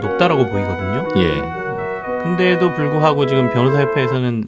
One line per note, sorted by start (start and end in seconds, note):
0.00 0.52 A#3
0.00 0.50 C#4
0.00 0.50 F#4
0.00 1.77 F#5
0.50 1.02 B3
0.50 0.78 D#4
0.50 1.51 B4
0.78 1.03 E4
1.02 1.27 D#3
1.02 3.18 F#4
1.27 1.52 E3
1.53 2.04 F#3
1.53 2.01 A#4
1.77 2.03 E5
2.01 3.17 B3
2.01 3.65 B4
2.01 3.16 D#5
3.17 3.67 G#3
3.17 4.16 E4
3.17 3.67 E5
3.67 4.16 A3
3.67 4.16 A4
3.67 4.16 C5